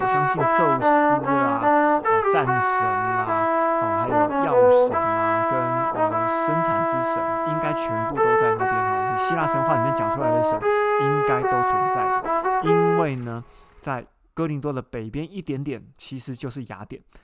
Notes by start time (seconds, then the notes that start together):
0.00 F#4
0.40 E4
0.80 D4
1.24 C#4
1.61 D4
2.04 A4
2.23 G4
2.46 F#4
3.27 E4
4.10 D4
4.29 C#4
4.49 B3
4.92 E4
5.94 D#4
6.11 E4
8.16 A4
8.59 F#4
9.40 E4
10.19 D#4
10.61 G#4
11.42 F#4
12.24 E4
12.43 F#4
12.65 G#4